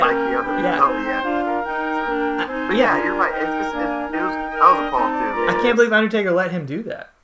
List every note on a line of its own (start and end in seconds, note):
0.00 0.42 A#3
0.00 0.42 C#4
0.00 0.40 A#4
0.00 0.82 G5
0.40 0.83 B3
0.40 0.82 D4
0.40 0.81 G4
0.82 1.22 C4
0.82 1.22 D#4
0.82 1.44 C5
0.82 1.03 G#5
1.04 1.24 G5
1.22 1.64 D4
1.22 1.63 F4
1.22 1.64 F5
1.46 2.48 A#4
1.64 2.05 D#4
1.64 2.47 G5
2.05 2.45 A#3
2.05 2.48 D4
2.45 2.86 C4
2.45 2.88 D#4
2.45 2.88 C5
2.45 3.29 G#5
2.86 3.27 D4
2.86 3.29 F4
2.86 4.50 A#4
3.29 3.70 D#4
3.29 3.71 D#4
3.29 3.69 G5
3.69 4.08 A#3
3.69 4.10 D4
3.69 4.10 G#5
4.08 4.49 D#4
4.08 4.70 D#4
4.08 4.93 G5
4.50 4.93 A#4
4.50 5.12 D#5
4.70 4.91 D4
4.94 5.34 C4
4.94 5.32 D#4
4.94 5.32 A5
5.12 5.73 D5
5.32 5.73 A#3
5.32 5.73 F4
5.32 5.73 A#5